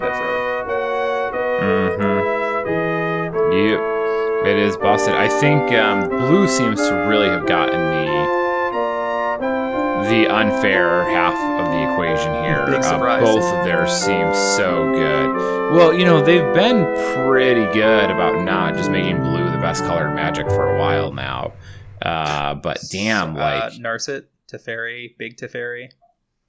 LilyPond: <<
  \new Staff \with { instrumentName = "trumpet" } { \time 4/4 \tempo 4 = 91 dis''4 fis''4 dis''4 e''4 | dis''4 cis''2~ cis''16 d''8.~ | d''16 f''4 e''4 f''4 g''8.~ | g''16 a''4 ais''4 g''4.~ g''16~ |
g''16 a''2 g''4.~ g''16~ | g''16 a''8 g''8 f''4 e''4 d''8.~ | d''4~ d''16 e''4 d''8. c''4 | b'4 a'2 g'4 | }
  \new Staff \with { instrumentName = "horn" } { \time 4/4 b'4 cis''4 b'2~ | b'4 a'2~ a'16 g'8.~ | g'2~ g'16 d''4 c''8.~ | c''4~ c''16 d''4 c''4.~ c''16~ |
c''4~ c''16 d''2 c''8.~ | c''4~ c''16 b'4 g'4 a'8.~ | a'16 g'8 f'8 e'2~ e'8.~ | e'2 d'2 | }
  \new Staff \with { instrumentName = "trombone" } { \time 4/4 fis'2. e'4 | gis'4 e'2~ e'16 d'8.~ | d'4~ d'16 c'4 gis'4 g'8.~ | g'16 f'2 e'8 f'8 g'8 e'16~ |
e'16 f'2. e'8.~ | e'16 f'8 e'8 d'4 c'4.~ c'16~ | c'16 b2~ b8. a4 | g2 fis4 b4 | }
  \new Staff \with { instrumentName = "tuba" } { \time 4/4 b4 ais4 b8 a8 gis4 | e4 a2~ a16 ais8.~ | ais16 b4 c'4 d'4 e'8.~ | e'16 f'4 ais4 c'8 d'8 e'8 c'16~ |
c'16 f'8 e'8 d'8 c'8 ais4 c'8.~ | c'16 f4 g4 c'4 fis8.~ | fis16 g4 gis4.~ gis16 a4 | e8 d8 c4 d4 g,4 | }
>>